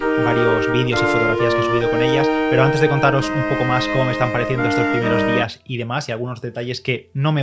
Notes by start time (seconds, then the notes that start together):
0.00 D#3 D#4 G4 A#4
0.90 D3 F4 A#4 F5
1.37 A#2 D5
1.80 D#3 G5
1.86 D#4
3.17 G#3 C5 D#5
4.53 D4 A#4 F5
4.99 G3 D#4 D#5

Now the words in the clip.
varios vídeos y fotografías que he subido con ellas, pero antes de contaros un poco más cómo están pareciendo estos primeros días y demás, y algunos detalles que no me